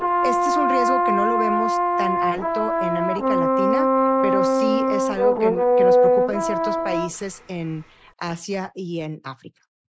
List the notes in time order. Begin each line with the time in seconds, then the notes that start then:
0.00 F4
2.40 E4
3.19 C4
5.15 B3
5.37 A3
5.52 B3
6.31 E4